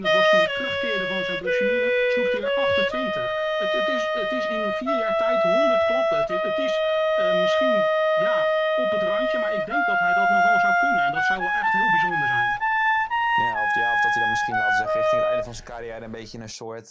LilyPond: \new Staff \with { instrumentName = "clarinet" } { \time 4/4 \tempo 4 = 124 dis''4 cis''2 b'4~ | b'4 cis''4 dis''2~ | dis''2 e''2~ | e''4 dis''2.~ |
dis''1 | f''2. fis''8 gis''8 | a''4 gis''4 a''4 ais''4 | gis''2 fis''8. dis''4~ dis''16 | }